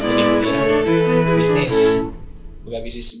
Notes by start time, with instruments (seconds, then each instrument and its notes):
0.00 cello G#3, viola B3, violin E4 D5
0.43 cello A3, viola C#4, violin C#5
0.65 viola D4, violin A4
0.84 cello E3, viola E4, violin B4
1.04 viola B3
1.25 viola E4, violin G#4
1.47 viola D4
1.66 cello A2, viola C#4, violin E4 A4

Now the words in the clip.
lagi kuliah udah bisnis. Bukan bisnis